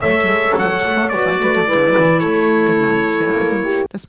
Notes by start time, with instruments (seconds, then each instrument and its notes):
0.00 double bass A3, clarinet A4, horn C#5, trumpet E5
0.25 double bass G#3
0.56 double bass F#3, trumpet F#5
0.85 double bass A3
1.08 double bass B3, clarinet F#4, trumpet D5
1.39 double bass A3, horn B4
1.55 horn A4
1.66 double bass G#3, clarinet E4, horn B4
1.98 double bass E3
2.19 double bass A3, horn A4, trumpet C#5
3.31 double bass A#3
3.63 horn G4